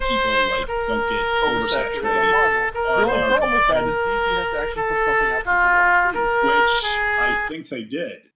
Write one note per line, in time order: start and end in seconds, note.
0.00 0.66 C5
0.68 2.03 A#4
2.03 2.71 A4
2.74 3.07 A#4
3.07 3.41 C5
3.41 3.74 D5
3.74 4.75 A#4
4.75 5.44 A4
5.45 6.13 F4
6.14 6.82 A#4
6.82 7.50 G#4